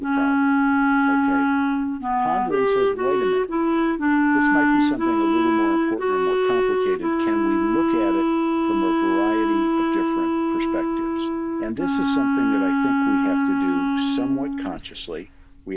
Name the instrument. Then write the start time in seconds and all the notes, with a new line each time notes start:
clarinet
0.00 C#4
2.00 B3
2.49 G4
2.95 F#4
3.48 E4
3.98 D4
4.97 E4
5.97 F#4
7.00 E4
11.75 C#4